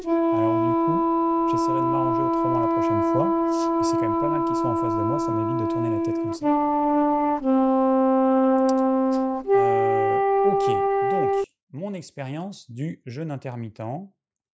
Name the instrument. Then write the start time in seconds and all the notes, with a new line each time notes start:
saxophone
0.00 E4
6.38 D4
7.39 C4
9.44 G4